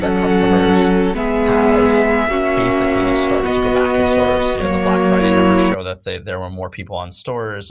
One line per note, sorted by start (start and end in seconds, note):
0.00 1.13 F#3
0.00 1.14 C#4
0.00 1.16 A4
0.00 1.15 F#5
1.13 2.28 G#3
1.13 2.29 B3
1.13 2.30 G#4
1.13 3.44 E5
2.28 3.43 A#3
2.28 3.43 C#4
2.28 5.18 F#4
3.43 4.58 B3
3.43 4.60 B3
3.43 4.60 D#5
4.60 5.74 F#3
4.60 5.74 A#3
4.60 5.74 C#5
5.20 5.74 E4